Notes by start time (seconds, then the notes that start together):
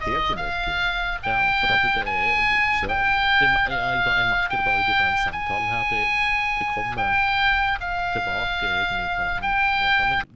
0.00 D#5
0.36 F5
1.23 G5
2.05 G#5
2.88 G5
3.69 F5
4.49 G5
5.32 G#5
6.96 G5
7.80 F5
9.41 G5